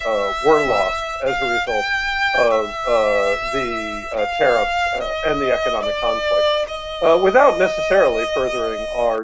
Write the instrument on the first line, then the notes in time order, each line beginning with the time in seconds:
violin
0.00 E5
1.26 F5
1.67 G5
2.50 E5
4.17 F5
5.00 D#5
5.82 D5
6.67 D#5